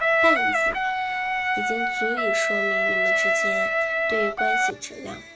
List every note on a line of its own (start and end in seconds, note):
0.00 0.35 E5
0.35 0.54 F#5
0.54 0.72 E5
0.74 2.17 F#5
2.17 4.33 E5
4.37 4.70 F#5